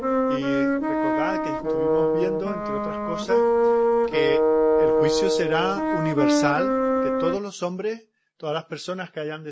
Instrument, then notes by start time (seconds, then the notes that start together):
bassoon
0.00 C4
0.40 C#4
0.80 D#4
1.63 D#3
2.43 G#3
3.27 A#3
4.10 D#3
5.75 D#4
6.15 D4
6.54 C4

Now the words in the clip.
Y recordad que estuvimos viendo, entre otras cosas, que el juicio será universal, que todos los hombres, todas las personas que hayan de